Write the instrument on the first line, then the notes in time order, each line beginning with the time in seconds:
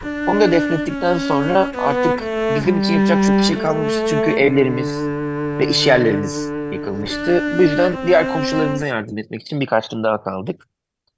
cello
0.02 D4
0.88 C#4
1.74 B3
2.19 A3
2.64 G3
3.54 A3
4.40 D3
7.09 D4
7.93 C4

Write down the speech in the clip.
Onu da defnettikten sonra artık bizim için yapacak çok bir şey kalmamıştı. Çünkü evlerimiz ve iş yerlerimiz yıkılmıştı. Bu yüzden diğer komşularımıza yardım etmek için birkaç gün daha kaldık.